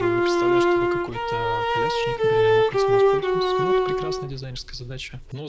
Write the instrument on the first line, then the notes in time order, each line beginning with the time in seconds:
violin
0.00 F4
1.13 A#4
2.18 A4
2.73 G4
3.22 F#4